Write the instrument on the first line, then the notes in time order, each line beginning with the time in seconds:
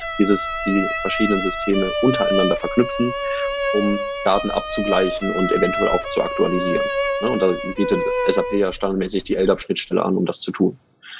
violin
0.00 E5
1.73 D5
2.60 C#5
4.32 D#5
5.21 E5
6.04 C#5
7.75 B4